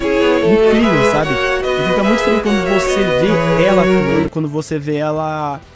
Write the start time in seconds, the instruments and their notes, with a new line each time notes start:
0.00 cello C#4, viola E4, violin G#4 C#5
0.20 cello B3
0.41 cello A3, violin A4
0.61 viola F#4, violin D#5
0.80 cello G#3, viola G#4, violin B4 E5
1.22 cello A#3, viola F#4, violin C#5 F#5
1.62 cello B3, violin B4 D#5
2.02 cello A#3, viola G#4, violin E5
2.25 cello G#3
2.44 cello A#3, viola F#4, violin C#5 F#5
2.65 violin E5
2.87 cello B3, violin D#5
3.04 violin B4
3.25 cello E3, viola G#4, violin C#5
3.66 cello F#3, viola F#4
3.85 violin A#4
4.09 cello F#2, viola E4